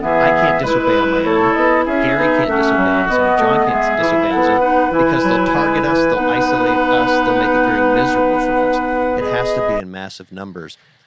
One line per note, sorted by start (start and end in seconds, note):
0.00 0.62 E3
0.00 0.61 B3
0.00 0.62 G#4
0.00 0.63 E5
0.62 1.23 G#3
0.62 2.15 E4
0.62 1.23 B4
0.62 1.24 B4
1.23 1.54 A3
1.23 1.85 A4
1.23 1.53 C#5
1.53 1.86 B3
1.53 1.83 D#5
1.85 2.15 C#4
1.85 2.46 G#4
1.85 3.08 E5
2.15 2.46 B3
2.15 2.46 D#4
2.46 2.76 A3
2.46 3.08 C#4
2.46 3.65 F#4
2.76 3.06 F#3
3.08 3.98 B3
3.08 3.37 B3
3.08 3.69 D#5
3.37 3.67 A3
3.65 3.97 G#3
3.65 4.26 G#4
3.72 4.30 E5
3.97 4.28 E3
3.97 4.59 E4
4.30 4.91 B3
4.30 4.60 A4
4.30 4.91 F#5
4.60 4.90 D#4
4.60 9.80 B4
4.90 5.21 E3
4.90 6.12 E4
4.90 6.13 G#5
5.22 5.52 F#3
5.52 5.83 G#3
5.85 6.15 E3
6.13 9.80 B3
6.13 9.17 D#4
6.13 9.19 F#5
9.17 9.78 G#4
9.17 9.80 D#5